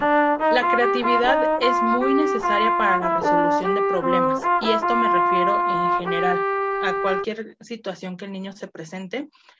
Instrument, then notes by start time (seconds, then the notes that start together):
trombone
0.00 D4
0.39 D#4
0.61 F4
0.80 G4
1.03 F4
1.25 D#4
1.61 F4
2.00 G4
2.42 F4
3.02 E4
3.23 D4
3.63 G4
4.01 C4
4.42 F4
4.64 E4
4.82 F4
6.05 G4